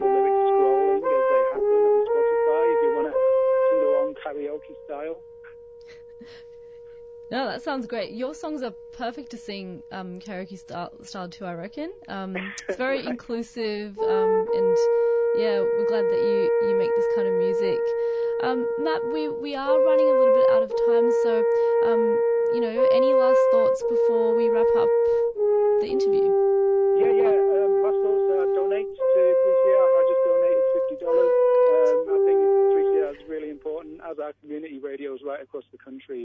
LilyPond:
\new Staff \with { instrumentName = "horn" } { \time 4/4 \tempo 4 = 58 g'4 c''8 gis'8 ais'4 c''4 | ais'1~ | ais'1~ | ais'4. a'8 ais'2~ |
ais'2. c''4 | ais'2 c''4 ais'4~ | ais'8 gis'8 g'2. | c''2 b'4 g'4 | }